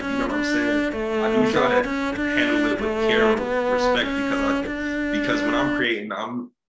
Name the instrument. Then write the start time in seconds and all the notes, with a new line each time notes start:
cello
0.00 C#4
0.30 D4
0.92 A3
1.54 B3
1.84 C#4
2.16 D4
2.79 A3
3.37 B3
4.02 C#4
4.66 D4